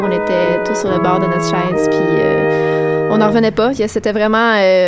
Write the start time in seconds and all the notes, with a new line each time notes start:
0.00 G#3 D#4 G#4 B4
0.43 F#3
0.85 E3 E4 C#5
1.69 D#3 A#3 G4 D#5